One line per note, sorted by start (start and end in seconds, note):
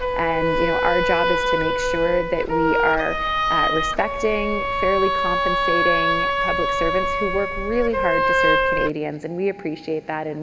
0.00 2.46 B4
2.48 2.97 A#4
2.98 3.96 D#5
3.97 7.90 C#5
7.92 8.90 C5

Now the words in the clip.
and you know, our job is to make sure that we are uh, respecting, fairly compensating public servants who work really hard to serve Canadians, and we appreciate that and